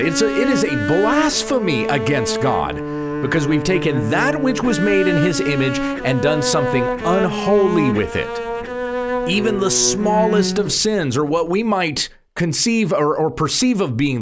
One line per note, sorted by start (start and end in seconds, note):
0.00 0.65 C#4
0.65 1.32 D4
1.32 2.63 A3
2.63 4.63 D3
4.67 5.30 D4
5.30 5.97 C#4
5.98 6.98 B3
7.00 7.28 A3
7.28 7.95 G#3
7.98 8.65 A#3
8.66 9.32 B3
9.32 9.98 B2
9.98 10.65 F#3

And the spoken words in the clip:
It's a, it is a blasphemy against God because we've taken that which was made in his image and done something unholy with it. Even the smallest of sins, or what we might conceive or, or, perceive of being